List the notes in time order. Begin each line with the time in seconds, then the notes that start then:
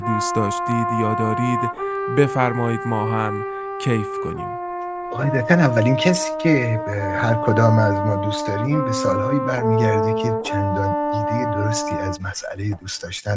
0.00 F4
1.77 G4
4.36 F4
5.22 D#4
6.96 D4
8.69 C4
9.58 A3
10.46 D4